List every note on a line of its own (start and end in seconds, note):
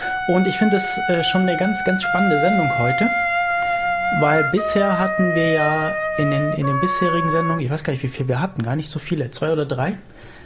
0.00 2.02 F#5
2.02 4.56 F5
4.56 6.60 D#5
6.61 7.63 C#5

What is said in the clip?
und ich finde es äh, schon eine ganz, ganz spannende Sendung heute, weil bisher hatten wir ja in den, in den bisherigen Sendungen, ich weiß gar nicht, wie viel wir hatten, gar nicht so viele, zwei oder drei,